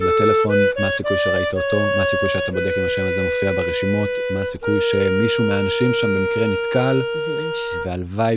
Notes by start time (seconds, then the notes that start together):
0.00 A4
0.48 B4
0.75 C#5
1.03 D5
1.54 C#5
2.53 B4
4.61 A#4